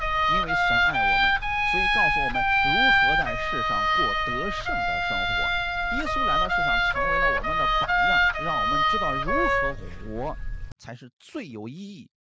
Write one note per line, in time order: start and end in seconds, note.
0.00 0.46 D#5
0.47 0.93 F5
0.93 1.39 G5
1.41 2.33 G#5
2.33 3.25 G5
3.25 4.63 D#5
4.65 6.03 F5
6.05 6.48 D#5
6.48 6.94 F5
6.94 7.40 C#5
7.43 7.87 D#5
7.87 8.33 F5
8.33 9.26 D#5
9.26 9.72 C#5